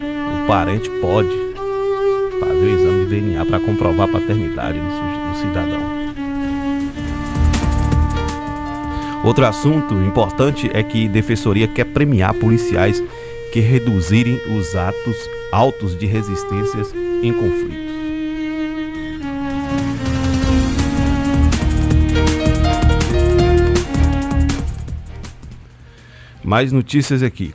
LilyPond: \new Staff \with { instrumentName = "viola" } { \time 4/4 \tempo 4 = 78 d'4 fis'4 g'4 fis'4 | e'2 d'2 | cis'4 d'2.~ | d'1 |
f'4 ais'2.~ | ais'4 g'4 f'4 dis'4~ | dis'4 cis'4 c'4 cis'4 | dis'2 f'4 cis'4 | }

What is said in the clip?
o parente pode fazer o exame de DNA para comprovar a paternidade do, do cidadão. Outro assunto importante é que Defensoria quer premiar policiais que reduzirem os atos altos de resistências em conflitos. Mais notícias aqui.